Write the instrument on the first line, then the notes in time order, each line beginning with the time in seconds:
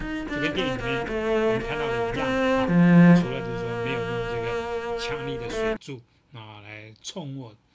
cello
0.00 D#4
0.28 D4
0.56 C4
0.79 A#3
1.08 A3
1.60 A#3
2.15 C4
2.68 F3
3.21 A#3
5.52 A3